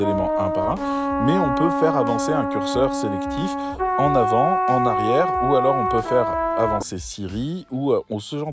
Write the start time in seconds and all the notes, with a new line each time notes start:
0.00 D#4
0.76 C#4
3.78 F#4
6.04 E4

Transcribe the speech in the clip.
éléments un par un, mais on peut faire avancer un curseur sélectif en avant, en arrière, ou alors on peut faire avancer Siri ou, ou ce genre